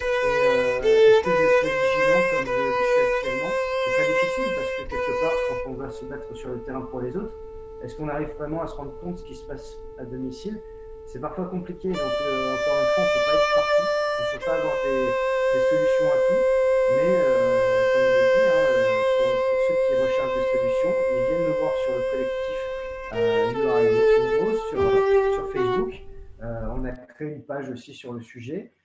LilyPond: \new Staff \with { instrumentName = "violin" } { \time 4/4 \tempo 4 = 74 b'4 a'8 b'8 c''4 b'4 | c''2 b'4 a'4~ | a'1~ | a'2~ a'8. d''4~ d''16~ |
d''4.~ d''16 c''2~ c''16~ | c''1~ | c''1~ | c''8 ais'8 a'4. g'4 fis'8 | }